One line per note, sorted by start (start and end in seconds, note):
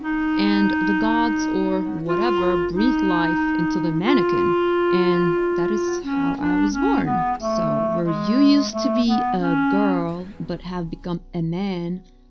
0.00 2.00 D#4
2.06 2.72 F4
2.72 4.02 D#4
4.02 6.02 F4
6.03 6.36 C#4
6.39 6.71 D4
6.71 7.04 C#4
7.04 7.37 B3
7.39 8.02 A3
8.02 8.69 G#3
8.72 9.05 A3
9.05 9.38 B3
9.38 10.05 C#4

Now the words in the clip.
And the gods, or whatever, breathed life into the mannequin. And that is how I was born. So, where you used to be a girl but have become a man,